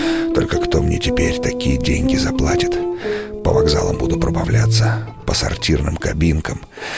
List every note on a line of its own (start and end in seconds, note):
0.00 0.50 E4
0.54 1.03 F4
1.05 2.02 B3
2.02 2.48 C4
2.48 2.98 F4
3.02 3.50 G#3
3.50 3.99 A3
4.00 4.48 E3
4.48 4.98 A2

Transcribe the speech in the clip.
Только кто мне теперь такие деньги заплатит? По вокзалам буду пробавляться. По сортирным кабинкам.